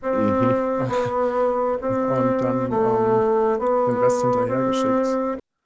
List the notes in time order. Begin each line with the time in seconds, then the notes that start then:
0.02 C4
0.88 B3
1.81 C4
2.69 A3
3.59 B3
4.47 C4